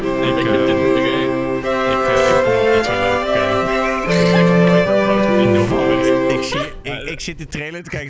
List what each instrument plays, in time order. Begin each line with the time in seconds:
0.00 cello C3, viola E4, violin G4 C5
1.62 cello C4, viola G4, violin C5 E5
2.03 cello B3
2.44 cello A3, viola A4, violin F5
2.83 cello B3, viola G4, violin D5
3.22 cello C4, violin E5
3.65 violin C5
4.05 cello F3, viola A4, violin D5
4.85 cello G3, viola G4, violin B4
5.28 viola F4
5.67 cello C3, viola E4, violin G4 C5